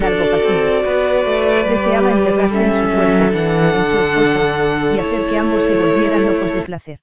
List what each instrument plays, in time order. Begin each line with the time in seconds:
0.00 cello D4, viola F#4, violin A4 D5
0.43 cello C4
0.84 cello B3, violin B4
1.25 cello A3
1.65 cello G3, viola G4
2.48 viola C#4, violin A4 E5
2.92 cello F#3
3.30 cello E3, viola D4, violin F#5
3.75 cello D3
4.97 cello A3, viola E4, violin C#5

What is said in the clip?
largo pasillo. Deseaba enterrarse en su cuerpo, en su esposa, y hacer que ambos se volvieran locos de placer.